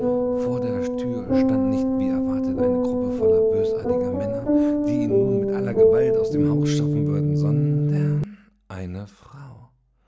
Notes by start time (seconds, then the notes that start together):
0.00 B3
1.28 C4
2.57 B3
3.18 A3
3.84 B3
4.13 C#4
4.45 D4
5.08 G3
5.74 A3
6.30 D3